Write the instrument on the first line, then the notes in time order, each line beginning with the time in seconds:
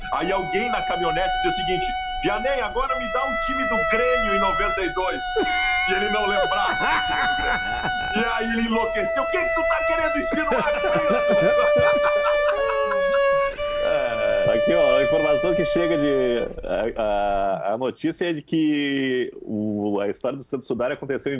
violin
0.00 F#5
2.88 E5
4.80 F#5
8.71 E5
10.65 D5
12.55 C#5
13.57 D5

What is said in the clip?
Aí alguém na caminhonete dizia o seguinte: Vianney, agora me dá um time do Grêmio em 92. E ele não lembrava. e aí ele enlouqueceu. O que, que tu tá querendo insinuar com isso? É. Aqui, ó, a informação que chega de. A, a, a notícia é de que o, a história do Santos Sudário aconteceu em